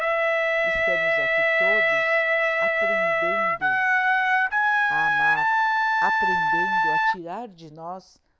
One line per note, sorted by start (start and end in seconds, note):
0.00 3.58 E5
3.60 4.49 F#5
4.51 5.36 G#5
5.36 7.15 A5